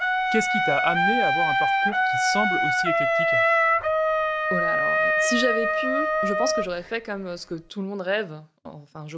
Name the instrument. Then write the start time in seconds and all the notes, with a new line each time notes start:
trumpet
0.00 F#5
0.95 G5
1.91 F#5
2.85 E5
3.82 D#5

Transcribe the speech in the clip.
Qu'est-ce qui t'a amené à avoir un parcours qui semble aussi éclectique? Oh là, alors, si j'avais pu, je pense que j'aurais fait comme euh, ce que tout le monde rêve, enfin, je